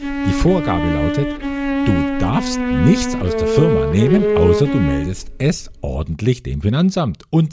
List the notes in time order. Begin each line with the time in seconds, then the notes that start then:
0.00 C#4
0.47 D4
1.40 C#4
2.32 B3
3.26 A3
3.97 G#3
4.07 F#3
4.18 G#3
4.64 C#4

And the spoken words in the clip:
Die Vorgabe lautet, du darfst nichts aus der Firma nehmen, außer du meldest es ordentlich dem Finanzamt und